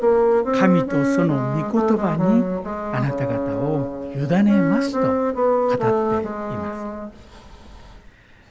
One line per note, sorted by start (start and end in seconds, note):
0.00 0.44 A#3
0.44 0.86 C4
0.86 1.28 C#4
1.28 1.72 G#3
1.75 1.95 A3
1.95 2.17 G#3
2.17 2.61 F#3
2.63 3.05 G#3
3.05 4.46 C#3
4.46 4.90 C#4
4.92 5.34 C4
5.34 5.78 B3
5.78 6.22 A3
6.23 7.11 G#3